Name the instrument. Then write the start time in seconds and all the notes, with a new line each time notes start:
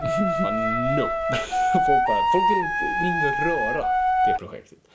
flute
0.00 E5
1.49 F#5
2.05 A#5
2.62 G#5
3.79 F#5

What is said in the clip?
Man, no. folk, bara, folk vill, inte, vill inte röra det projektet.